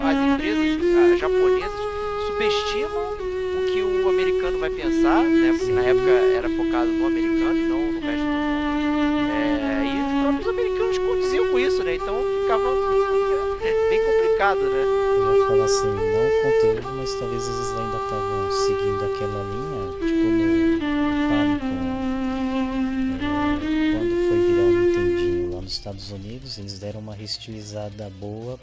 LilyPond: \new Staff \with { instrumentName = "viola" } { \time 4/4 \tempo 4 = 75 cis'8 dis'8 f'8 fis'8 gis'2 | fis'2 e'4 fis'4 | e'2 d'2 | cis'4 fis'2 g'4~ |
g'4 a'4 g'2 | a'4 g'2.~ | g'4 e'4 d'4 c'4~ | c'4 d'8 dis'8 f'2 | }